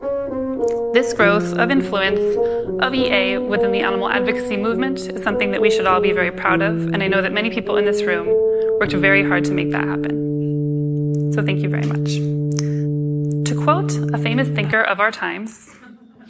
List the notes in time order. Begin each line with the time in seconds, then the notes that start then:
0.01 C#4
0.29 C4
0.58 A#3
1.20 F3
1.75 F#3
2.06 G#3
2.35 A#3
2.65 F#3
2.97 B3
3.53 A#3
4.12 B3
4.70 F#3
5.31 B3
5.57 A3
5.90 G#3
6.17 F#3
6.46 E3
7.07 F#3
7.65 G#3
8.24 A3
8.84 D3